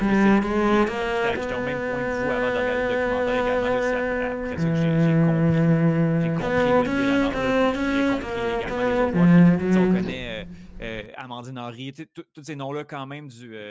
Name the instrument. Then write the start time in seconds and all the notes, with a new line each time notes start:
cello
0.00 G3
0.42 G#3
0.87 A#3
1.35 B3
4.56 E3
6.41 B3
6.85 C#4
7.33 C4
7.74 C#4
8.21 A#3
8.69 B3
9.13 F3
9.58 F#3